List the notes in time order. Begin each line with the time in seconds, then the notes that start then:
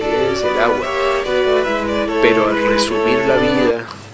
0.00 D4 F#4 A4 D5
0.21 C#4
0.42 B3 B4
0.80 A#3 G4 C#5 E5
1.23 B3 F#4 B4 D5
1.44 A3
1.64 G#3 E4 E5
1.87 D5
2.06 A3 A4 C#5
2.47 G#3 B4
2.87 A3 A4 C#5
3.29 B3 D4 D5
3.54 G#4